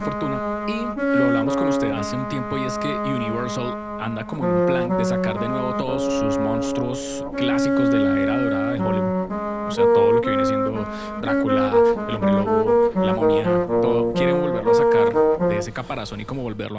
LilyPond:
\new Staff \with { instrumentName = "bassoon" } { \time 4/4 \tempo 4 = 123 gis2 cis'4 cis4 | gis1~ | gis4 f4 fis4 gis4 | cis2. cis'4~ |
cis'2 fis4 gis4 | ais4 c'4 gis4 cis'8 c'8 | ais8 gis8 g8 a8 ais8 fis8 dis8 f8 | ais,4 f4 ais4 dis8 f8 | }